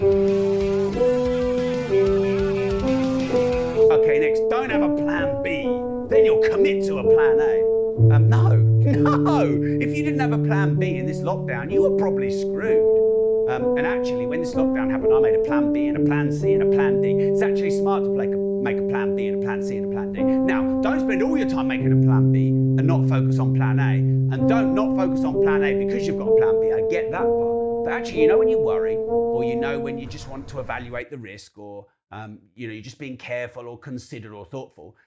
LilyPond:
\new Staff \with { instrumentName = "tuba" } { \time 4/4 \tempo 4 = 64 g4 b4 g4 c'8 b8 | a4 d'8 cis'8 b8 a8 g8 a8~ | a8 a,4 d2 fis8~ | fis8 g4 a4 b4 c'8 |
a8 d'8 d8 g2~ g8~ | g4. c'4.~ c'16 c8.~ | c2 c'4 g4 | a4 ais4 a4 ais4 | }